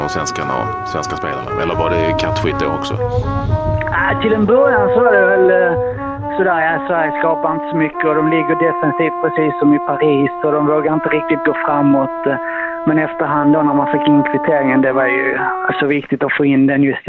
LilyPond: \new Staff \with { instrumentName = "trombone" } { \time 4/4 \tempo 4 = 121 fis'2. gis'8 dis'8~ | dis'4 cis'4 b8 cis'8 dis'4 | cis'4 b2. | cis'8 d'8 e'8 cis'8 d'2 |
f'1~ | f'2 e'2~ | e'2. d'4~ | d'2 cis'4 fis'4 | }